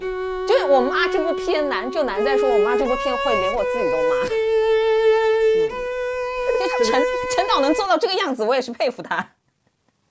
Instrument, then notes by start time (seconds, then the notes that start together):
violin
0.00 F#4
2.14 G#4
2.85 C#5
3.57 B4
4.29 A4
5.69 B4